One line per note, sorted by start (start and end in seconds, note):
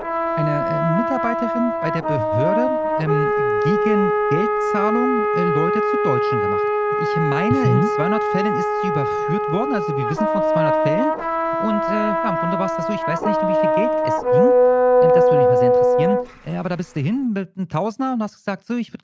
0.00 2.02 E4
2.02 3.04 D#4
3.06 10.16 G#4
10.16 11.17 D#4
11.18 13.22 E4
13.23 14.22 D#4
14.22 16.25 B3